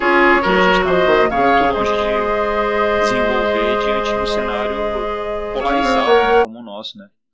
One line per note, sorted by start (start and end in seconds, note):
0.00 0.44 C#4
0.00 0.41 F4
0.00 0.42 G#4
0.00 0.85 C#5
0.42 0.86 F#3
0.42 1.30 F#4
0.42 0.85 A#4
0.86 1.06 F3
0.86 1.29 C5
0.86 1.29 D#5
1.06 1.28 D#3
1.29 1.73 C#3
1.29 6.06 G#4
1.29 1.73 C#5
1.29 1.73 F5
1.73 5.63 G#3
1.73 5.59 C5
1.73 5.60 D#5
5.59 5.82 C#4
5.59 6.45 C#5
5.59 6.03 F5
5.82 6.04 C4
6.04 6.45 A#3
6.04 6.45 A#4
6.04 6.45 F#5